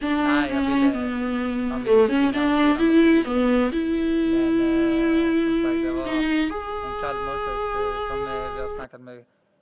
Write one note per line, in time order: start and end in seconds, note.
0.01 0.48 D4
0.49 0.93 C#4
0.93 1.86 B3
1.86 2.08 A3
2.08 2.32 C#4
2.33 2.78 D4
2.78 3.24 E4
3.24 3.71 B3
3.71 6.04 E4
6.05 6.50 D#4
6.50 8.82 G#4